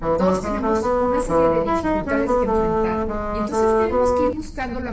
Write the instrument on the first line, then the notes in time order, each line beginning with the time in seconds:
bassoon
0.01 E3
0.18 F#3
0.42 G#3
0.61 A3
0.81 B3
1.28 E3
1.65 E4
1.83 D#4
2.06 C#4
2.26 B3
2.45 A3
3.07 G#3
3.51 A3
3.89 B3